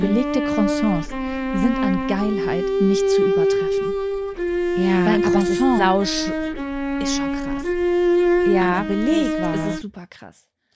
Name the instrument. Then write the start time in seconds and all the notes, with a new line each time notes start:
viola
0.00 D4
1.10 C4
2.17 G4
4.36 F4
5.99 D#4
6.56 C#4
7.64 F4
8.72 D#4